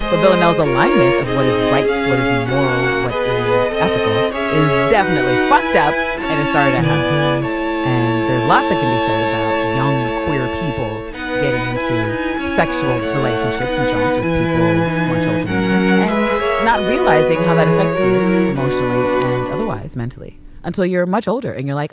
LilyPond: <<
  \new Staff \with { instrumentName = "violin" } { \time 4/4 \tempo 4 = 97 dis''4 cis''4 dis''4 f''4 | fis''4 dis''2 e''4 | fis''4 gis''4 a''4 gis''4 | a''1~ |
a''2 fis''4 gis''4~ | gis''4 fis''2 gis''4~ | gis''4 fis''4 e''4 dis''4 | cis''2 b'2 | }
  \new Staff \with { instrumentName = "violin" } { \time 4/4 c''4 ais'4 gis'2 | fis'4 b'4 dis''4 cis''4 | b'2 cis''4 d''4 | cis''1~ |
cis''2 b'2 | cis''2 b'2~ | b'4 ais'4 b'8 cis''8 dis''8 b'8~ | b'4 ais'4 fis'2 | }
  \new Staff \with { instrumentName = "viola" } { \time 4/4 gis'4 f'4 dis'4 cis'4~ | cis'4 gis'4 a'4 gis'4 | fis'4 e'2.~ | e'1~ |
e'2 dis'4 e'4~ | e'2 dis'4 e'4 | dis'4 cis'4 gis'4 fis'4 | gis'4 fis'8 e'8 d'2 | }
  \new Staff \with { instrumentName = "cello" } { \time 4/4 gis4 ais4 c'4 cis'4 | ais4 b4 c'4 cis'4 | dis'4 e'4 cis'4 b4 | a1~ |
a2 b4 e'8 dis'8 | cis'8 b8 a4 b4 e4~ | e4 fis4 gis8 ais8 b4 | e4 fis4 b,2 | }
>>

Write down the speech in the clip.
But Villanelle's alignment of what is right, what is moral, what is ethical is definitely fucked up, and it started at home. Mm-hmm. And there's a lot that can be said about young queer people getting into sexual relationships and jaunts with people much older than them and not realizing how that affects you emotionally and otherwise mentally until you're much older and you're like,